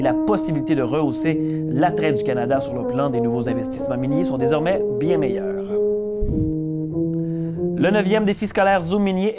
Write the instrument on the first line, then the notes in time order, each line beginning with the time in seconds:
tuba
0.00 D#4
1.25 D#3
1.87 G#3
2.52 C#4
2.80 B3
3.12 A#3
3.45 C4
3.78 C#4
4.09 C4
4.39 A#3
4.71 G#3
5.04 G3
5.67 G#3
6.28 D#3
6.92 E3
7.56 F3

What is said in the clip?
la possibilité de rehausser l'attrait du Canada sur le plan des nouveaux investissements miniers sont désormais bien meilleures. Le neuvième défi scolaire Zoom minier